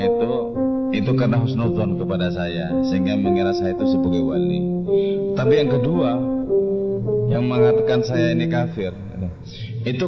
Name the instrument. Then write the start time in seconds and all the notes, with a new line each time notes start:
tuba
0.00 A#3
0.55 C4
1.06 C3
1.63 F3
2.69 C4
3.24 F4
3.78 C4
4.31 F3
4.86 G3
5.43 A3
5.65 B3
5.93 C4
6.47 G3
7.05 G#3
7.54 A3
8.13 E3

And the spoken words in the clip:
itu itu karena husnudzon kepada saya sehingga mengira saya itu sebagai wali. Tapi yang kedua yang mengatakan saya ini kafir itu